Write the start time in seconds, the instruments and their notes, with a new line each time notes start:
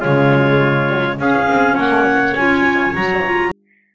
0.00 double bass C#3, clarinet G#3 C#5, trumpet F4
1.18 double bass C#4, clarinet C#4 F5, trumpet G#4
1.48 double bass C4
1.74 double bass A#3, trumpet C#5, clarinet F#5
2.35 double bass C#4, clarinet F4 G#5
2.94 double bass F#3, clarinet F#4 A#5
3.25 clarinet F4